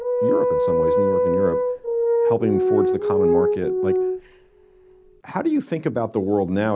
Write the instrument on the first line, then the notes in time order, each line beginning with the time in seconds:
horn
0.00 B4
1.83 A#4
2.39 F#4
2.98 G#4
3.60 F#4